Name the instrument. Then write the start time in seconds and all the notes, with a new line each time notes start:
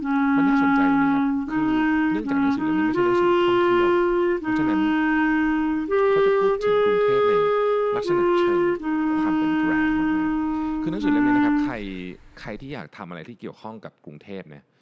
clarinet
0.00 C#4
1.46 D#4
2.23 C#4
2.56 D#4
2.93 F4
4.41 D#4
5.87 G4
6.59 G#4
8.04 F4
8.79 D#4
10.98 D4